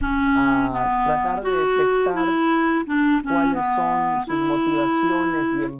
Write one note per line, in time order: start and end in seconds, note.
0.01 0.71 C#4
0.71 1.42 B3
1.42 2.13 F#4
2.13 2.85 E4
2.86 3.21 D4
3.23 3.54 C#4
3.54 4.25 B3
4.27 5.69 E4